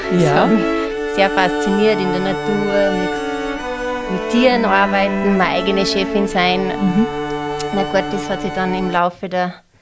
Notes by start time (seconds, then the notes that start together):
0.00 C#4 F#4 A4 E5
0.44 E4
0.89 D4 F#5
1.81 D3
2.69 D4
3.15 C#4
3.58 B3 B4
4.04 A3
4.50 G3 E5
5.39 A3 C#4 A4
6.28 D3 D4 F#5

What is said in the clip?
Ja. Das hat mich sehr fasziniert in der Natur, mit mit Tieren arbeiten, meine eigene Chefin sein. Mhm. Na gut, das hat sich dann im Laufe der